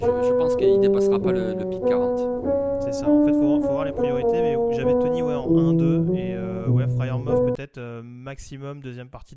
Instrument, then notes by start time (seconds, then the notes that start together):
tuba
0.01 B3
0.60 G3
1.22 F#3
1.82 B3
2.44 C#4
3.04 D4
3.61 C#4
3.97 B3
4.21 A#3
4.82 B3
5.45 E3
6.06 F#3
6.66 B2
7.28 B3